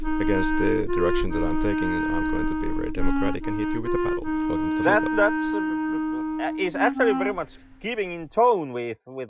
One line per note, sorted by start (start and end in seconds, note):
0.00 0.84 D#4
0.84 1.26 F4
1.26 2.94 D#4
2.94 3.35 C#4
3.39 3.80 D#4
3.80 4.20 F4
4.20 6.71 D#4
6.71 6.91 C#4
6.91 7.33 C4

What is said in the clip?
against the direction that I'm taking, I'm going to be very democratic and hit you with a paddle. Welcome to the That that's uh, is actually very much keeping in tone with with